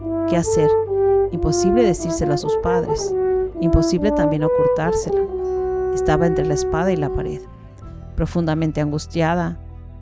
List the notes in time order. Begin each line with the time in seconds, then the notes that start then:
0.00 E4
0.43 A4
0.86 G4
1.31 F4
1.98 E4
2.19 F4
2.44 A4
2.63 A#4
2.87 A4
2.99 G4
3.07 F#4
3.54 E4
3.96 D4
4.38 B4
4.83 A4
5.08 G4
5.28 F#4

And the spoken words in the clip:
¿Qué hacer? Imposible decírselo a sus padres. Imposible también ocultárselo. Estaba entre la espada y la pared profundamente angustiada,